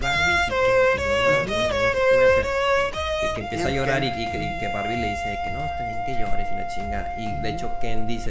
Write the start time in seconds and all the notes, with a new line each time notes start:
0.01 F5
0.49 C5
0.97 C#5
1.48 D#5
1.71 C#5
1.94 C5
2.43 C#5
2.93 D#5
3.40 F5